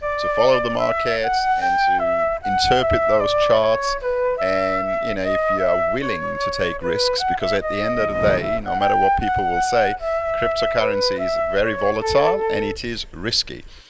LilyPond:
\new Staff \with { instrumentName = "flute" } { \time 4/4 \tempo 4 = 150 d''2 e''4 fis''4 | g''4 e''4 fis''4 e''4 | d''4 cis''4 b'4 e''4~ | e''4 dis''4 e''4 cis''4~ |
cis''4 b'4 fis''8 e''8 dis''4~ | dis''4 e''8 fis''8 g''4 fis''4~ | fis''4 e''2 b'4 | e''4 cis''4 a'2 | }